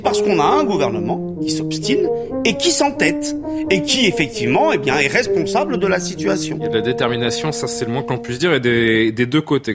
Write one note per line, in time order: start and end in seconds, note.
0.03 0.48 G#3
0.48 0.92 G3
0.92 1.36 F3
1.36 1.81 D#3
1.82 2.03 G#3
2.03 2.26 A#3
2.30 2.50 C4
2.50 2.95 C#4
2.95 3.40 D4
3.43 3.65 D#4
3.66 3.88 D4
3.88 4.10 C4
4.10 4.33 A#3
4.33 5.24 G#3
5.25 5.69 G3
5.69 6.14 F3
6.14 6.59 D#3
6.59 8.40 A#3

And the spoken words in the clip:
parce qu'on a un gouvernement qui s'obstine et qui s'entête et qui effectivement eh est responsable de la situation. A de la détermination, ça c'est le moins qu'on puisse dire, et des, deux côtés,